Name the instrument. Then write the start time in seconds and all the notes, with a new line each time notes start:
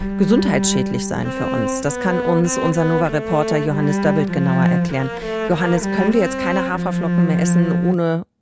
cello
0.00 G3
1.24 C4
1.85 B3
2.45 C4
2.74 B3
3.07 A3
3.68 G3
4.27 F3
4.90 A#3
5.21 A3
5.52 A#3
5.81 G3
6.12 C4
6.75 F3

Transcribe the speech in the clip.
gesundheitsschädlich sein für uns? Das kann uns unser Nova-Reporter Johannes Döbbelt genauer erklären. Johannes, können wir jetzt keine Haferflocken mehr essen, ohne